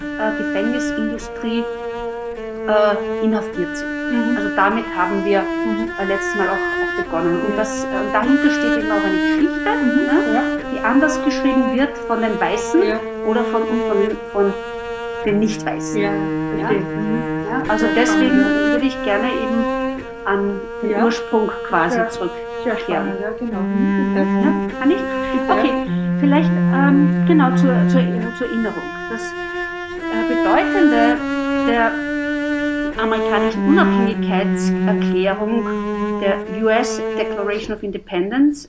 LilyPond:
\new Staff \with { instrumentName = "cello" } { \time 4/4 \tempo 4 = 51 d'4 ais4 a4 d'4 | e'4 f'4 c'4 d'8 dis'8 | d'4 c'4 ais4 a4 | ais4 dis2 dis'8 d'8 |
c'4 ais2. | g4 c'4 f2 | f'4. e'8 d'8 cis'8 d'4 | a8 g8 fis4 gis4 a4 | }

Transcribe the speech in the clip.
äh, Gefängnisindustrie äh, inhaftiert sind. Mhm. Also damit haben wir mhm. äh, letztes Mal auch, auch begonnen. Und, ja. das, äh, dahinter steht eben auch eine Geschichte, mhm. ne, ja. die anders geschrieben wird von den Weißen ja. oder von, und von, von den Nicht-Weißen. Ja, verstehe. Ja? Mhm. Also Sehr deswegen spannend, würde ich gerne eben an den Ursprung quasi ja, zurückkehren. Sehr spannend, ja, genau. Mhm, bitte. Ja, kann ich? Bitte. Okay, vielleicht ähm, genau zur, zur, zur Erinnerung. Das äh, Bedeutende der amerikanischen Unabhängigkeitserklärung der US Declaration of Independence